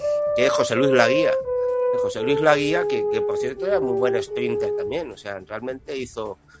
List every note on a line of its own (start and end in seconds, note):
0.00 0.71 D5
0.73 1.43 C5
1.43 2.14 B4
2.16 2.48 A4
2.48 3.54 G#4
3.56 4.26 G4
4.27 4.97 G#4